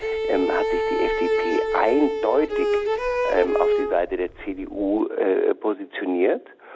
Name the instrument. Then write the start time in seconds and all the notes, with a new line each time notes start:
violin
0.00 A4
2.48 G#4
2.86 A4
2.97 B4
3.35 A4
3.47 G#4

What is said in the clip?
ähm, hat sich die FDP eindeutig ähm, auf die Seite der CDU äh, positioniert